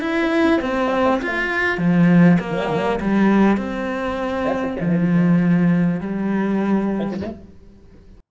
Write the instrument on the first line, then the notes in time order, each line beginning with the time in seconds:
cello
0.00 E4
0.61 C4
1.21 F4
1.77 F3
2.39 A#3
3.00 G3
3.57 C4
4.80 F3
6.00 G3